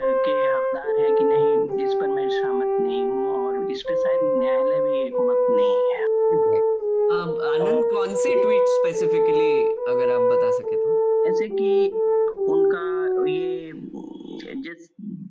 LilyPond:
\new Staff \with { instrumentName = "horn" } { \time 4/4 \tempo 4 = 141 c''2 a'2 | g'1~ | g'4 c''2. | b'2 a'2 |
gis'4 ais'2 b'4~ | b'4 a'2 b'4~ | b'4 a'2 g'4 | a'4 g'4 fis'2 | }